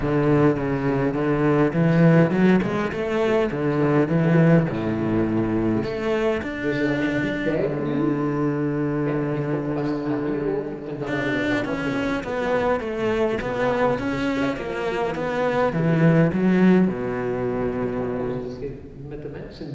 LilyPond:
\new Staff \with { instrumentName = "cello" } { \time 4/4 \tempo 4 = 103 d4 cis4 d4 e4 | fis8 gis8 a4 d4 e4 | a,2 a4 d'4~ | d'4 d2.~ |
d2. d'4 | cis'4 b4 a4 b4 | cis'4 ais4 b4 e4 | fis4 b,2. | }